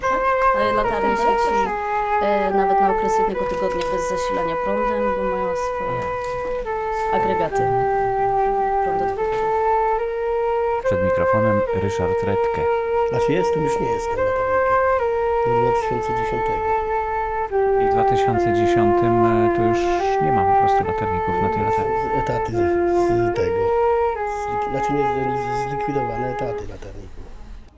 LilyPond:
\new Staff \with { instrumentName = "flute" } { \time 4/4 \tempo 4 = 72 c''4 ais'4 gis'4 g'8 a'8 | b'1 | a'4 g'2 a'4 | ais'4 c''4 ais'2~ |
ais'4 c''4 ais'4 a'4~ | a'4 g'4 f'2 | g'4 a'2 f'4 | ais'4 gis'2. | }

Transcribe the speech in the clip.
Ale latarnia świeci e, nawet na okres jednego tygodnia bez zasilania prądem, bo mają swoje agregaty prądotwórcze. Przed mikrofonem Ryszard Redke. Znaczy jestem, już nie jestem latarnikiem. Do 2010. I w 2010 e, to już nie ma po prostu latarników na tej latarni. Są z- etaty z tego. Zlik- Znaczy nie zlikwidowane etaty latarników.